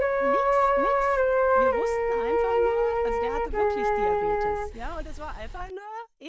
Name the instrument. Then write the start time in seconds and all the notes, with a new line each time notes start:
flute
0.00 C#5
1.17 C5
1.72 A#4
3.52 G#4